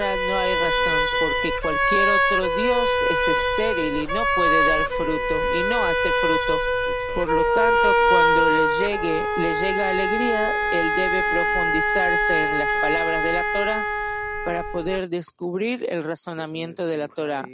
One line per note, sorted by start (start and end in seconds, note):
0.00 1.61 B4
1.61 2.41 C#5
2.41 4.04 B4
4.08 4.89 C#5
4.89 7.27 B4
7.27 8.89 A#4
8.90 14.99 G#4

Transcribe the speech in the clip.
no hay razón, porque cualquier otro Dios es estéril y no puede dar fruto y no hace fruto. Por lo tanto, cuando le llegue, le llega alegría, él debe profundizarse en las palabras de la Torah para poder descubrir el razonamiento de la Torah.